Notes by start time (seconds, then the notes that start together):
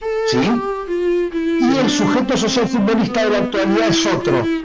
0.01 A4
0.45 G4
0.87 F4
1.32 E4
1.78 D4
2.21 C4
3.07 B3
3.54 E4
4.21 F4
4.41 E4